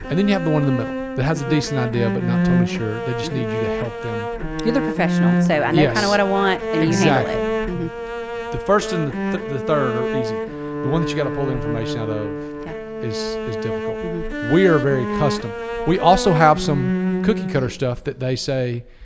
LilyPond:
\new Staff \with { instrumentName = "cello" } { \time 4/4 \tempo 4 = 109 c'2~ c'8 ais8 a8 g8 | f4 ais4 a4 ais4 | dis4 f4 ais,4 ais4 | a8 g8 a4 ais2 |
a8 g8 a2 d4~ | d2. a4~ | a2 d'4 gis4 | ais4 b4 fis2 | }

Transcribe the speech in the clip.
And then you have the one in the middle that has a decent idea but not totally sure. They just need you to help them You're the professional, so I know Yes. kind of what I want, and you handle it. Exactly. The first and the, th- the third are easy. The one that you got to pull the information out of Yeah. is is difficult. Mm-hmm. We are very custom. We also have some cookie cutter stuff that they say,